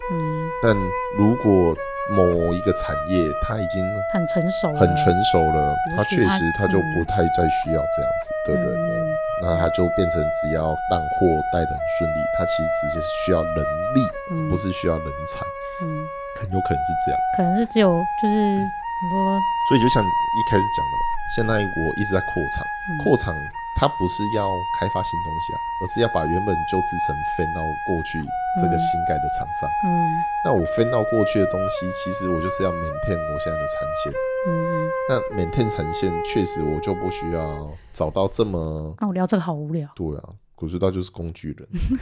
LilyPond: \new Staff \with { instrumentName = "flute" } { \time 4/4 \tempo 4 = 51 b'4. cis''8 dis''4 e''4 | fis''4 gis''4 fis''8 e''8 dis''4 | e''4 fis''4 e''4 dis''4 | cis''2 fis''4 gis''4 |
ais''2 gis''2 | ais''2 gis''2 | fis''4 gis''4 dis''4 cis''4 | dis''4 c''4 gis'2 | }